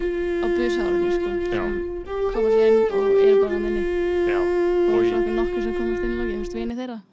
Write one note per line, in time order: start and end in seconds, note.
0.00 2.03 F4
2.06 2.34 G4
2.34 2.90 A4
2.90 3.48 G4
3.48 6.68 F4